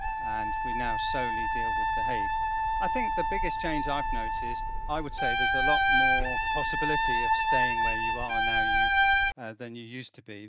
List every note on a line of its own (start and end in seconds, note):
0.00 5.17 A5
5.17 6.21 G5
6.23 8.29 A5
8.29 9.32 G5